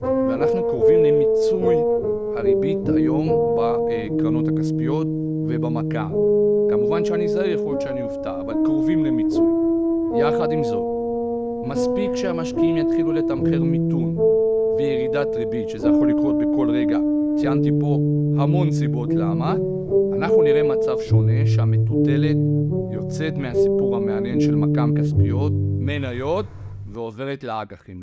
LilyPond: \new Staff \with { instrumentName = "tuba" } { \time 4/4 \tempo 4 = 74 c'8 ais8 a4 ais8 gis8 g8 dis8 | ais4 dis2~ dis8 gis8~ | gis4. cis'4 dis'4 e'8~ | e'8 ais2 b4 e'8~ |
e'8 e4 a2 d'8~ | d'4. d2 e8 | fis8 g8 a4 a,4 d4 | fis4 g4 d4 g,4 | }